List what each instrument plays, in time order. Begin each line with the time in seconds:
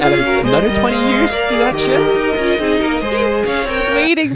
0.00 cello C#4, viola F4, violin G#4 F5
0.24 viola F#4, violin A#4
0.42 cello G#3, viola G#4, violin C5 D#5
0.67 cello G3, viola A#4, violin D#5
0.87 cello G#3, viola C5, violin F5
1.29 cello A#3, viola A#4, violin D5
1.51 viola G#4
1.70 cello D#3, viola G4, violin A#4 D#5
2.14 cello D#4
2.36 cello C#4, viola F4
2.58 cello C4, viola D#4, violin G#4
2.80 cello A#3, violin A#4
3.00 cello G#3, viola G#4, violin C5
3.45 cello C#4, violin C#5 F5
3.64 cello C4, viola A#4, violin G5
3.86 cello A#3